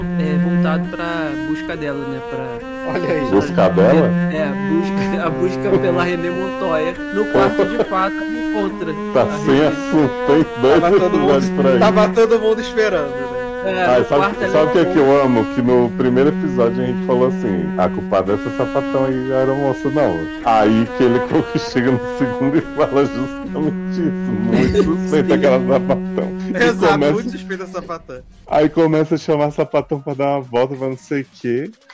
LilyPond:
\new Staff \with { instrumentName = "cello" } { \time 4/4 \tempo 4 = 69 f4 dis'4 ais4 c'4 | f4 g4 c4 c'4 | d'4 dis'4 gis4 cis'8 b8 | ais8 gis8 fis4 b2 |
ais8 b8 cis'4 fis2~ | fis4 cis'4 dis'4. cis'8 | b8 ais8 b4 cis'4 fis4~ | fis1 | }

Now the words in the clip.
é voltado pra busca dela, né? Pra. Olha aí. Buscar dela? É, busca, a busca pela René Montoya. No quarto, de fato, ela encontra. Tá a sem René. assunto, tem dois Tava todo, mundo, por aí. tava todo mundo esperando, né? É, Ai, quarto sabe o que é que eu amo? Que no primeiro episódio o Henrique falou assim: a culpada dessa sapatão aí era moça, não. Aí que ele chega no segundo e fala justamente isso. Muito suspeito aquela sapatão. Exato, começa- muito suspeita sapatã. Aí começa a chamar sapatão pra dar uma volta pra não sei o quê.